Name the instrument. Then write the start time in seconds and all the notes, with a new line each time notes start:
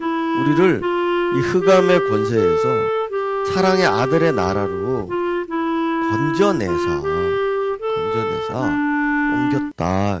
clarinet
0.00 E4
0.79 F4
1.58 G4
2.32 A4
3.09 G4
5.07 F4
5.47 E4
6.64 F4
7.01 G4
7.79 A4
8.57 D4